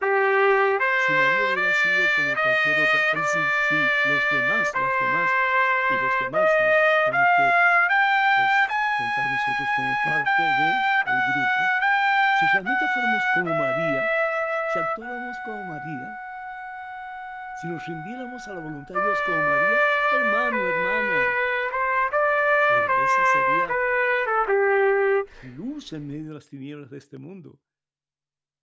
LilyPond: \new Staff \with { instrumentName = "trumpet" } { \time 4/4 \tempo 4 = 76 g'4 c''4 d''4 dis''4 | d''2 c''2 | dis''4 f''4 g''4 gis''4~ | gis''4 g''4 fis''4 g''4 |
fis''4 e''2 fis''4~ | fis''1 | d''2 b'4. c''8 | d''4 c''4 b'8. a'16 g'4 | }